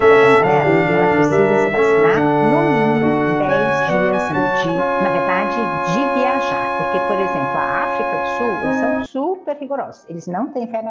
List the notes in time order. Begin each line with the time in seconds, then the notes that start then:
0.00 A3 C#4 A4 E5
0.43 D3 D4 F5
0.63 E3 G4
0.86 F3 A4
1.10 D3
1.28 G3 A#4 E5
1.74 A3 C#4 A4
2.13 D3 D4 F#5
3.01 D4 F#4
3.46 C#4 C#5 G#5
3.85 B3 D5 F#5
4.12 G#5
4.31 F#3 C#5 A5
4.66 G#5
4.74 C#4 F4
8.61 C4 D#4 D#5